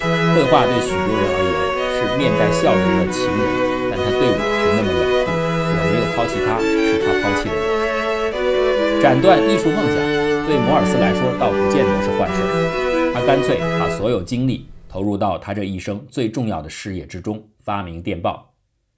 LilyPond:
<<
  \new Staff \with { instrumentName = "violin" } { \time 4/4 \tempo 4 = 137 e''4 dis''4 cis''2 | dis''4 cis''2 b'4~ | b'4 dis''4 e''4 dis''4 | e''2. a''8 g''8 |
fis''4 e''2 d''4~ | d''4 cis''4 fis''2 | d''2 b'2 | e''2 dis''4 e''4 | }
  \new Staff \with { instrumentName = "violin" } { \time 4/4 b'2 ais'8 b'8 cis''4~ | cis''8 b'4. ais'4 fis'4~ | fis'4 b'2.~ | b'2. a'4~ |
a'8 b'8 cis''2 b'4~ | b'4 a'2.~ | a'2 g'4. a'8 | b'1 | }
  \new Staff \with { instrumentName = "viola" } { \time 4/4 gis'4 fis'2.~ | fis'4 gis'4 fis'8 e'8 dis'4~ | dis'4 fis'4 gis'4 fis'4 | gis'2~ gis'8 fis'8 e'4 |
fis'8 gis'8 a'2 fis'4 | e'2 d'2~ | d'1 | g'4 fis'8 e'8 fis'4 gis'4 | }
  \new Staff \with { instrumentName = "cello" } { \time 4/4 e4 b4 fis8 gis8 ais4 | b4 e4 fis4 b,4~ | b,4 b4 gis4 b4 | e2 e'8 d'8 cis'4 |
d'4 a2 b8 a8 | gis4 a4 d2 | fis2 g2 | fis8 e8 b4 b,4 e4 | }
>>